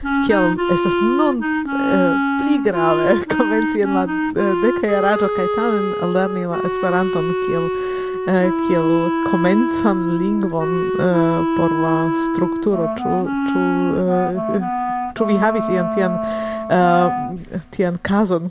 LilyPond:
\new Staff \with { instrumentName = "clarinet" } { \time 4/4 \tempo 4 = 111 cis'8 dis'8 f'4. dis'8 cis'4~ | cis'4 f'4 dis'4 cis'8 dis'8 | f'4 gis'2. | fis'2.~ fis'8 e'8~ |
e'2.~ e'8 fis'8~ | fis'8 e'2. a8 | b8 cis'4. b8 a8 b4 | a2. b4 | }